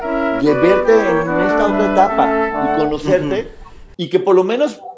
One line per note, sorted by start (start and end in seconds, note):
0.00 0.44 C#4
0.00 0.44 E4
0.00 0.41 A#4
0.00 0.42 E5
0.44 1.05 B3
0.44 0.85 F#4
0.44 0.83 B4
0.44 0.86 D5
0.83 1.26 E4
0.83 1.25 G4
0.83 1.28 C#5
1.05 1.24 A#3
1.24 1.45 B3
1.24 2.08 D4
1.24 1.66 F#4
1.24 1.69 D5
1.47 1.65 A3
1.65 2.06 G3
1.65 2.07 B4
1.65 2.52 E5
2.07 2.50 A3
2.07 2.49 C#4
2.07 2.90 A4
2.49 2.93 D3
2.49 2.90 A3
2.49 2.94 F#5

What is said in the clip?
de verte en esta otra etapa y conocerte y que por lo menos,